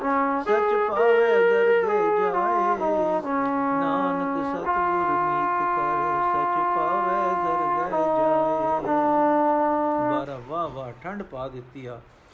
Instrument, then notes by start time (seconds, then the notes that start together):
trombone
0.00 C#4
0.45 G#4
0.96 A#4
1.87 G#4
2.33 F4
2.78 D#4
3.23 C#4
4.65 F4
7.89 D#4
8.85 D4